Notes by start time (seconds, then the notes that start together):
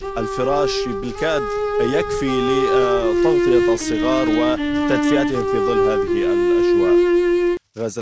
0.01 G4
1.15 G#4
2.27 G4
3.01 F4
3.80 D#4
4.57 D4
5.33 G4
6.06 F4